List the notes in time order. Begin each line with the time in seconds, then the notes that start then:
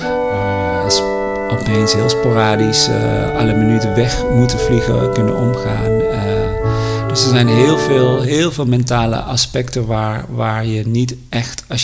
0.00 B3 D4 B4 F#5
0.85 G3 E5
1.66 A3 C#4 A4
2.48 D3 D4 F#5
3.34 D4
3.76 C#4
4.12 B3 B4
4.55 A3
4.97 G3 E5
5.77 A3 A4
6.59 A2 C#4
7.03 G4
7.42 D3 A3 F#4 D5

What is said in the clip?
uh, opeens heel sporadisch uh, alle minuten weg moeten vliegen kunnen omgaan. dus er zijn heel veel, heel veel mentale aspecten waar, waar je niet echt, als